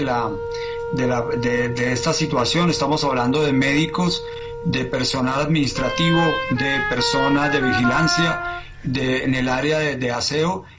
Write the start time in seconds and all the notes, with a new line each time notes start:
0.00 A#4
5.75 C5
6.55 G#4
6.97 A#4
7.40 G#4
7.60 F#4
7.81 F4